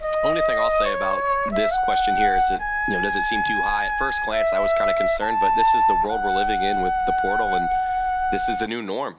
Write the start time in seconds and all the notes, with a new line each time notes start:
0.00 D#5
0.84 C#5
1.51 E5
1.70 F#5
2.58 G#5
4.31 E5
5.19 A5
6.08 F#5